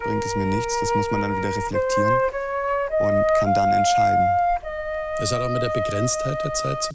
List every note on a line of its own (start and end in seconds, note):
0.00 1.71 A#4
1.73 2.31 C5
2.31 2.89 C#5
2.89 3.44 D#5
3.44 4.59 F5
4.62 6.91 D#5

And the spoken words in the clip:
bringt es mir nichts? Das muss man dann wieder reflektieren und kann dann entscheiden. Es hat auch mit der Begrenztheit der Zeit zu